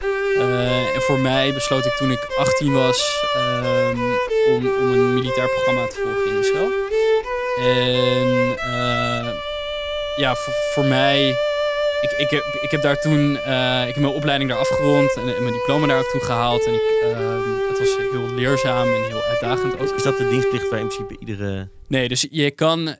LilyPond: \new Staff \with { instrumentName = "violin" } { \time 4/4 \tempo 4 = 91 g'4 c''4 d''4. c''8 | b'8 d''4 c''8 b'8 a'8 g'4 | c''4 g'4. a'8 b'4 | c''4 e''4 d''2~ |
d''1~ | d''2 c''4 b'4~ | b'4 a'4 g'2 | c''4 d''8 fis'8 g'2 | }